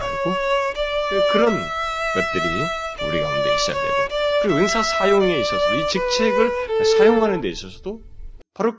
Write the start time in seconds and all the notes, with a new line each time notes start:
0.00 C#5
0.75 D5
1.47 E5
2.98 D5
3.72 C#5
4.09 D5
4.48 E5
5.20 D5
5.94 B4
6.67 A4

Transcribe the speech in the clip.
알고, 그런 것들이 우리 가운데 있어야 되고, 그리고 은사 사용에 있어서도, 이 직책을 사용하는 데 있어서도, 바로